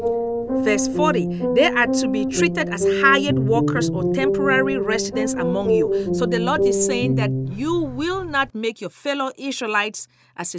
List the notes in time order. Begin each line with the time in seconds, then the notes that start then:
0.00 A#3
0.48 C4
0.94 F3
1.40 B3
1.85 C4
2.35 F3
2.79 G3
3.28 C3
3.52 D3
3.75 E3
3.99 F3
4.18 G3
5.12 C4
5.36 B3
5.64 A3
5.86 G3
6.05 F3
6.56 G3
7.01 C3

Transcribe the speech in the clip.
Verse 40, they are to be treated as hired workers or temporary residents among you. So the Lord is saying that you will not make your fellow Israelites as a